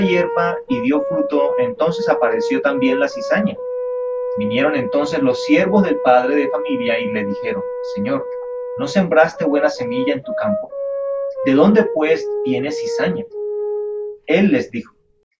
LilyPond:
\new Staff \with { instrumentName = "horn" } { \time 4/4 \tempo 4 = 135 ais'4. b'8 cis''4 b'4 | ais'2 b'4 cis''4 | b'1~ | b'1~ |
b'1~ | b'4 cis''4 b'4 dis''4 | cis''4. c''8 ais'4 gis'4~ | gis'8 ais'4. gis'2 | }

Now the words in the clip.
hierba y dio fruto, entonces apareció también la cizaña. Vinieron entonces los siervos del padre de familia y le dijeron, Señor, ¿no sembraste buena semilla en tu campo? ¿De dónde pues tienes cizaña? Él les dijo,